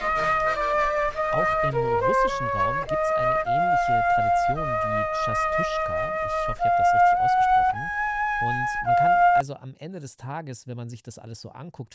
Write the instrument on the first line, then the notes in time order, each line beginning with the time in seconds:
flute
0.00 D#5
0.55 D5
1.14 D#5
1.72 A#4
2.01 C5
2.27 C#5
2.87 D#5
3.44 F5
4.55 D#5
6.58 F5
7.15 F#5
7.72 G#5
8.85 F5